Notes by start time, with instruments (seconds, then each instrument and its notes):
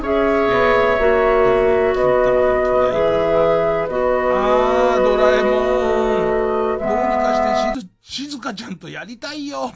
0.00 bassoon C#4, clarinet G#4, oboe C#5, flute E5
0.52 bassoon B3
0.98 bassoon A#3, clarinet F#4
1.94 bassoon B3, oboe B4, flute D#5
2.90 bassoon E3, clarinet G#4, flute E5
3.87 bassoon B3, clarinet F#4, flute D#5
5.80 bassoon A3
6.78 bassoon G#3, clarinet B3, flute E5